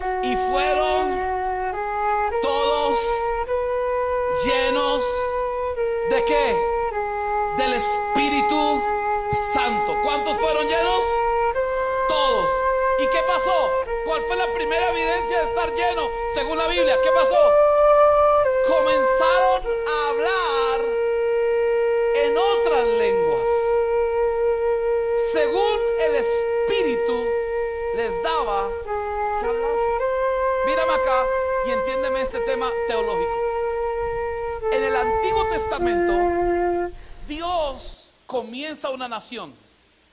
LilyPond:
\new Staff \with { instrumentName = "flute" } { \time 4/4 \tempo 4 = 52 fis'4. gis'8 ais'4 b'4~ | b'4 ais'4 gis'2~ | gis'4 ais'4 c''2 | ais'2~ ais'8 c''8 d''4 |
c''4 ais'2.~ | ais'1~ | ais'4 gis'8 ais'8 c''2 | ais'2 a'4 f'4 | }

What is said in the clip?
Y fueron todos llenos de qué? Del Espíritu Santo. ¿Cuántos fueron llenos? Todos. ¿Y qué pasó? ¿Cuál fue la primera evidencia de estar lleno según la Biblia? ¿Qué pasó? Comenzaron a hablar en otras lenguas. Según el Espíritu les daba que hablase. Mírame acá y entiéndeme este tema teológico. En el Antiguo Testamento, Dios comienza una nación,